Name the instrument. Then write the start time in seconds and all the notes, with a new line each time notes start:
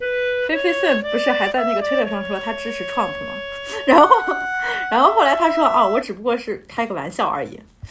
clarinet
0.00 B4
0.52 C#5
1.03 D5
1.56 E5
1.80 D5
2.04 C#5
3.97 F#5
5.01 E5